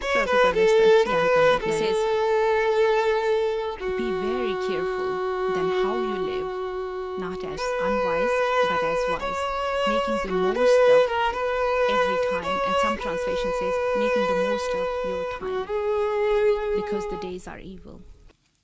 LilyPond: \new Staff \with { instrumentName = "violin" } { \time 4/4 \tempo 4 = 111 cis''8 b'8 a'4 b'4 a'4~ | a'2. fis'4~ | fis'1~ | fis'2 b'2~ |
b'4 cis''2 fis'8 b'8~ | b'8 ais'8 b'2 cis''4 | b'1~ | b'8 fis'8 gis'2. | }